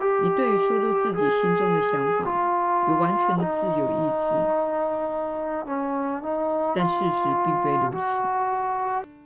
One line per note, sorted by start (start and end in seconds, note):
0.00 1.13 G4
1.13 2.24 G#4
2.24 3.38 F4
3.39 5.66 D#4
5.66 6.22 C#4
6.22 6.78 D#4
6.78 7.91 F4
7.91 9.04 F#4